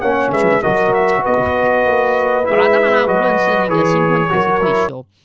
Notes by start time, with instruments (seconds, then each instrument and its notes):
0.00 tuba A#3, trombone C#4, horn C#5, trumpet F#5
0.32 tuba G#3, horn B4, trumpet E5
0.62 tuba F#3, trombone F#4, horn A#4, trumpet D#5
0.93 trumpet E5
1.21 tuba B3, horn B4, trumpet D#5
1.86 tuba A#3
2.43 tuba G#3, trombone E4, trumpet E5
3.06 tuba F#3, trombone F#4, trumpet D#5
3.68 tuba E3, trombone G#4, trumpet C#5
4.29 tuba F#3, trombone F#4, horn A#4
4.61 trombone E4